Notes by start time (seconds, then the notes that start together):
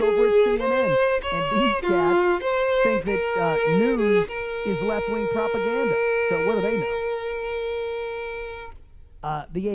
0.00 G#4
0.59 C5
1.22 C#5
1.82 F4
2.40 C5
3.06 A#4
3.97 G#4
4.28 A#4